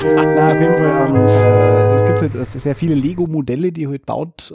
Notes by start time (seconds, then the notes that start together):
0.00 D#3 A#3 D#4 G4
0.57 B3
0.80 C#4
1.11 G#2 B3 G#4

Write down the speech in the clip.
Na, auf jeden Fall, ähm, äh, es gibt halt sehr viele Lego-Modelle, die halt baut